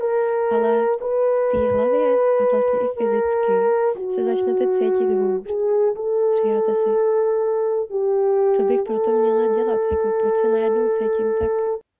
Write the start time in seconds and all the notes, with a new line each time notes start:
0.00 A#4
1.01 B4
2.96 A#4
3.95 F#4
5.45 G#4
5.95 A4
7.90 G4
8.86 A4